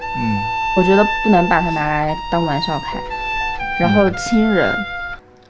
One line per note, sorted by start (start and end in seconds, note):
0.00 2.07 A5
2.07 3.09 A#5
3.09 3.58 A5
3.58 4.10 G5
4.12 5.16 F5